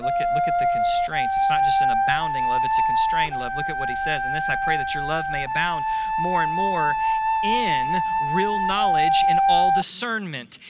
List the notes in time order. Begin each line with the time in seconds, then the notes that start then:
0.00 F5
1.11 G5
2.18 A5
3.30 G5
5.45 A5
8.73 G5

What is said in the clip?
Look at look at the constraints. It's not just an abounding love it's a constrained love. Look at what he says and this i pray that your love may abound more and more in real knowledge in all discernment.